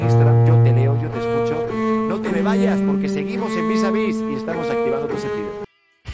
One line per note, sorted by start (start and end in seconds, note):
0.00 1.12 A#2
1.12 1.69 A#3
1.69 2.26 A3
2.27 3.40 G3
3.40 4.53 A3
4.53 5.10 A#3
5.12 5.64 G#3